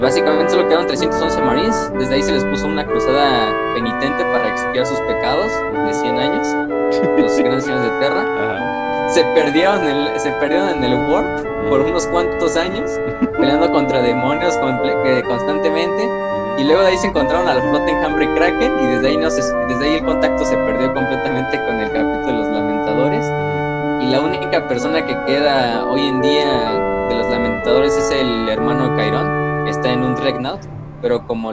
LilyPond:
<<
  \new Staff \with { instrumentName = "trumpet" } { \time 4/4 \tempo 4 = 63 g'4 a'4 b'4 cis''4 | d''4 e''4 fis''4 e''4 | fis''4 g''2 fis''4 | e''2 f''2 |
ais''2 a''4 g''4 | d''4 e''4 g''4 fis''4~ | fis''2. d''4 | e''2 d''2 | }
  \new Staff \with { instrumentName = "horn" } { \time 4/4 d'2. e'4 | b'4 a'2 gis'4 | a'4 b'4 a'2~ | a'2. ais'8 c''8 |
d''2 c''4 ais'8 c''8 | d''4 c''4 ais'8 a'4.~ | a'2 cis''4 fis'4 | b'4 a'2. | }
  \new Staff \with { instrumentName = "trombone" } { \time 4/4 b4 a4 g4 g'4 | fis'4 e'4 d'4 b4 | cis'4 d'4 e'4 d'4 | cis'2 d'2 |
g'4. f'8 dis'8 f'8 g'4~ | g'8 f'8 dis'4 e'4 d'4~ | d'2 cis'4 d'4~ | d'4 cis'4 fis'2 | }
  \new Staff \with { instrumentName = "tuba" } { \time 4/4 g4 fis4 g4 a4 | b4 cis'4 d'2 | cis'4 b4 cis'4 d'4 | a2 d'8 c'8 ais8 a8 |
g2 c'8 d'8 dis'4 | b4 c'4 cis'4 d'4 | d4 d'8 cis'8 b8 ais8 b8 a8 | g4 a4 d2 | }
>>